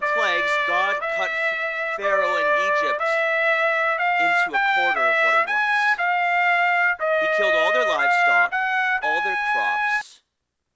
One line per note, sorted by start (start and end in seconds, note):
0.01 1.00 D5
1.00 2.00 E5
2.01 2.99 D5
2.99 3.98 E5
3.98 4.48 F5
4.52 4.95 G5
4.95 5.45 E5
5.46 5.96 G#5
5.97 6.97 F5
6.99 7.98 D#5
7.98 8.48 F5
8.51 9.01 F#5
9.01 10.01 G#5